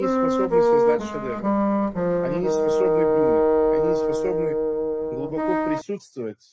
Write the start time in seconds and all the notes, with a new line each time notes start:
0.00 C4
0.50 A#3
0.98 G#3
1.42 G3
1.94 F3
2.41 D#3
5.35 D#4